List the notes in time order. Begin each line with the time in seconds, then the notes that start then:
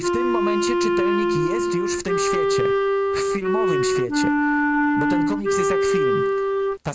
0.00 F4
2.05 G4
3.41 F#4
4.07 D4
5.42 G4